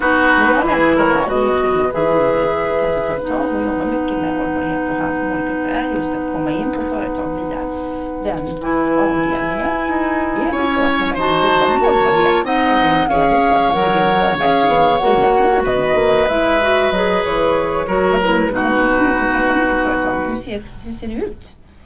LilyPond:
<<
  \new Staff \with { instrumentName = "flute" } { \time 4/4 \tempo 4 = 94 b'4. cis''8 dis''4 e''4~ | e''4 fis''2.~ | fis''1~ | fis''4. gis''2~ gis''8~ |
gis''4. a''2 fis''8~ | fis''8 f''4 fis''4 f''4 fis''8~ | fis''8 dis''4 e''4 dis''8 cis''4~ | cis''8 b'2.~ b'8 | }
  \new Staff \with { instrumentName = "oboe" } { \time 4/4 fis'4 gis'8 ais'8 b'2~ | b'1~ | b'1~ | b'1~ |
b'8 cis''4 c''4 cis''4 dis''8~ | dis''8 cis''2.~ cis''8~ | cis''8 b'2.~ b'8 | ais'4 fis'2. | }
  \new Staff \with { instrumentName = "clarinet" } { \time 4/4 dis'4 e'4 fis'4 gis'4~ | gis'4 dis'2.~ | dis'1~ | dis'4. e'2~ e'8~ |
e'4. fis'4. f'8 dis'8~ | dis'8 gis'4 ais'4 gis'4 fis'8~ | fis'4. e'8 fis'8 gis'4. | fis'8 e'8 dis'2. | }
  \new Staff \with { instrumentName = "bassoon" } { \time 4/4 b4 e4 b,4 e4~ | e4 b2.~ | b1~ | b4. e4 e'4 dis'8~ |
dis'8 cis'4 dis'4 ais4 c'8~ | c'8 cis'4 fis4 cis'8 b8 ais8~ | ais8 b8 ais8 gis4 fis8 e4 | fis4 b,2. | }
>>